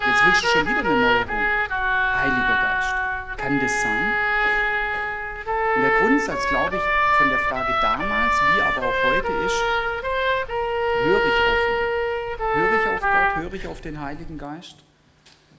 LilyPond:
\new Staff \with { instrumentName = "oboe" } { \time 4/4 \tempo 4 = 143 gis'4 ais'8 gis'8 ais'4 gis'4 | fis'1 | gis'1~ | gis'4 a'2 cis''4 |
d''2 e''4 d''4~ | d''4 c''4 ais'2 | c''4 ais'2.~ | ais'4. a'4. g'4 | }